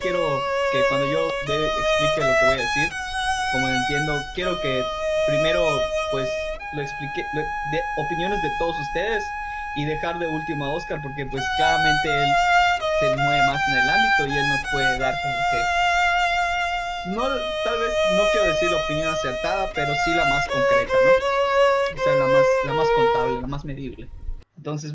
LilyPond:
\new Staff \with { instrumentName = "violin" } { \time 4/4 \tempo 4 = 82 cis''2 dis''4 e''8 gis''8 | fis''2 dis''2~ | dis''4 gis''2.~ | gis''2.~ gis''8 fis''8~ |
fis''8 f''4 dis''8 f''8 g''4 gis''8 | fis''8 f''2. dis''8~ | dis''2. f''4 | cis''8 c''8 cis''4 c''4 ais'4 | }